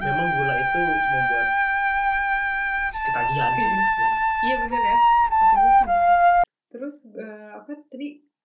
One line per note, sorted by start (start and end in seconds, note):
0.00 2.91 G5
2.93 4.67 A5
4.70 5.28 A#5
5.30 5.56 A5
5.56 5.85 G5
5.86 6.44 F5